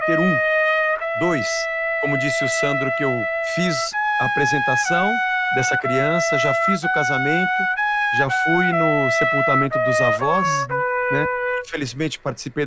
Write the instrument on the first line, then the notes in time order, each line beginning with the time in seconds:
trumpet
0.00 D#5
1.00 E5
3.92 G#5
4.85 F#5
5.83 E5
6.82 F#5
7.76 G#5
8.28 F#5
8.71 E5
9.70 D#5
10.19 C#5
10.69 B4